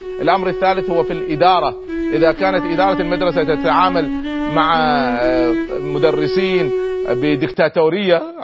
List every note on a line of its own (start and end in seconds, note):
0.01 1.87 F#4
1.87 2.35 E4
2.37 3.30 D4
3.30 4.23 C#4
4.23 4.70 D4
4.73 5.20 B3
5.21 5.67 E4
5.67 7.54 F#4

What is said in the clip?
الأمر الثالث هو في الإدارة. إذا كانت إدارة المدرسة تتعامل مع مدرسين بديكتاتورية